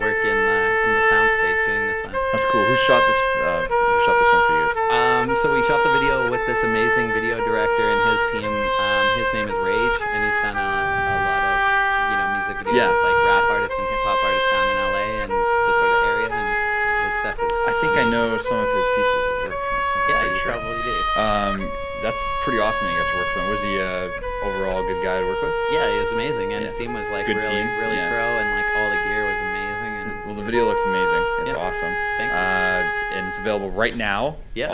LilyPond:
\new Staff \with { instrumentName = "oboe" } { \time 4/4 \tempo 4 = 57 a'2 c''4. ais'8~ | ais'8 a'8 ais'4 a'4 ais'4 | c''4 ais'8 gis'8 g'2 | ais'4 c''4. ais'4 gis'8~ |
gis'8 ais'4 b'4 cis''4 dis''8~ | dis''8 cis''2~ cis''8 b'8 ais'8~ | ais'4. gis'2~ gis'8~ | gis'4 ais'4 gis'2 | }